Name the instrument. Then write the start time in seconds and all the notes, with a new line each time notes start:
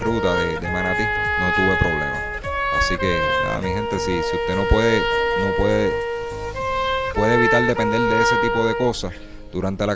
oboe
0.00 A#4
0.63 G#4
2.42 C#5
2.98 C5
3.61 A#4
6.54 C5
7.14 A4
7.74 A#4